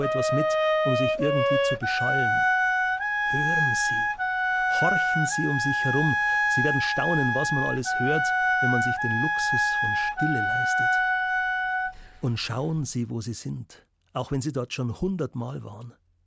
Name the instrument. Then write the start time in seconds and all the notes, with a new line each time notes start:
clarinet
0.00 D#5
1.18 C#5
1.81 F#5
2.98 G#5
4.17 F#5
5.29 G#5
7.84 F#5
8.97 G#5
10.16 F#5